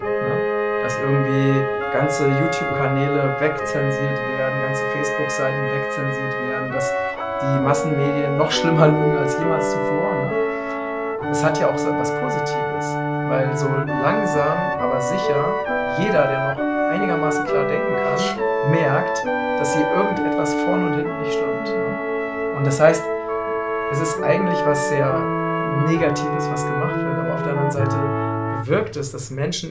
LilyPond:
<<
  \new Staff \with { instrumentName = "trumpet" } { \time 4/4 \tempo 4 = 67 dis''2 f''2 | dis''2.~ dis''8 e''8 | fis''2~ fis''8 e''4.~ | e''8 fis''2. a''8~ |
a''8 b''4 g''4 fis''4 e''8~ | e''8 a''4 g''4 fis''4 e''8~ | e''2 cis''4 d''4 | cis''4 b'2 a'4 | }
  \new Staff \with { instrumentName = "horn" } { \time 4/4 c''2 cis''2 | c''2.~ c''8 cis''8~ | cis''4. fis'4 b'4 a'8~ | a'2.~ a'8 d''8~ |
d''2 e''8 d''8 a'8 b'8~ | b'8 cis''4 b'4 a'4.~ | a'1~ | a'2~ a'8 gis'8 e'4 | }
  \new Staff \with { instrumentName = "trombone" } { \time 4/4 gis'1~ | gis'2.~ gis'8 fis'8 | e'8 cis'4 d'2 cis'8~ | cis'8 d'2~ d'8 e'8 fis'8~ |
fis'4. e'4 fis'4 g'8 | fis'8 e'4 d'2 cis'8~ | cis'4. e'4. d'4 | e'4 fis'4 e'8. d'16 cis'4 | }
  \new Staff \with { instrumentName = "tuba" } { \time 4/4 gis2 cis'4 cis4 | gis2.~ gis8 cis'8~ | cis'8 ais4 b8 a8 g4 a8~ | a8 d2. d'8 |
cis'8 b8 a8 b8 cis'8 d'4 g8~ | g8 a4 b8 cis'8 d'4 a8~ | a2. fis4 | e4 d4 e4 a,4 | }
>>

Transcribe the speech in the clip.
ne, dass irgendwie ganze YouTube-Kanäle wegzensiert werden, ganze Facebook-Seiten wegzensiert werden, dass die Massenmedien noch schlimmer lügen als jemals zuvor. Ne? Das hat ja auch was Positives, weil so langsam, aber sicher jeder, der noch einigermaßen klar denken kann, merkt, dass hier irgendetwas vorne und hinten nicht stimmt. Mhm. Ne? Und das heißt, es ist eigentlich was sehr Negatives, was gemacht wird, aber auf der anderen Seite bewirkt es, dass Menschen